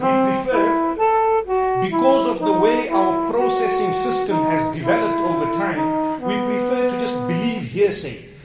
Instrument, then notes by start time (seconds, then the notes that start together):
saxophone
0.00 C4
0.51 E4
0.96 A4
1.44 F#4
1.88 E4
2.38 D#4
2.86 E4
3.35 F#4
4.27 D#4
4.79 E4
5.73 D#4
6.18 B3